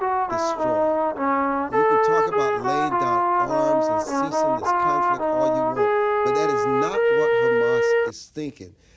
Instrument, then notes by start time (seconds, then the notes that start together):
trombone
0.00 F#4
0.29 E4
0.57 D#4
1.16 C#4
1.72 A4
2.31 G#4
2.63 F#4
2.91 F4
3.48 D#4
4.06 C#4
4.31 D#4
4.65 F4
5.18 D#4
5.76 G#4
6.93 A#4